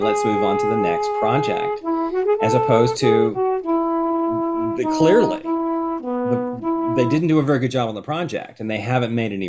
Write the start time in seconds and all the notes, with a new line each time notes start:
0.00 G#4
1.80 E4
2.11 F#4
2.25 G#4
2.36 A4
3.00 G#4
3.31 F#4
3.61 E4
4.79 D#4
5.40 E4
6.00 B3
6.59 E4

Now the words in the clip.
Let's move on to the next project. As opposed to the, clearly the they didn't do a very good job on the project and they haven't made any